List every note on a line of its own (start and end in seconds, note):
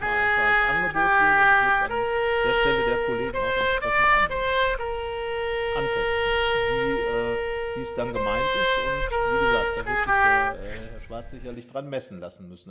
0.00 0.93 G#4
0.93 1.89 G4
1.89 3.33 A#4
3.33 3.81 C5
3.81 4.29 D5
4.29 4.77 C5
4.78 8.14 A#4
8.14 9.10 C5
9.10 9.82 A#4
9.85 10.06 G#4
10.06 10.54 G4